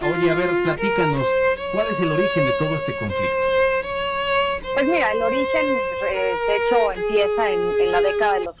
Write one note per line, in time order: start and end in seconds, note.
0.01 0.77 F4
0.77 1.15 A#4
1.18 1.56 C5
1.57 3.09 C#5
3.09 3.83 C5
3.83 4.59 C#5
4.63 6.13 C5
6.13 6.90 A#4
6.95 8.46 G#4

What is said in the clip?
Oye, a ver, platícanos, ¿cuál es el origen de todo este conflicto? Pues mira, el origen, eh, de hecho, empieza en, en, la década de los